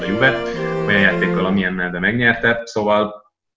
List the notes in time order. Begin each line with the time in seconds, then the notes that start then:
0.00 A#3 F4 D5
0.53 E3 G4 C5
1.05 F3 A3 F4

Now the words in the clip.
a Juve, olyan játékkal, amilyennel, de megnyerte, szóval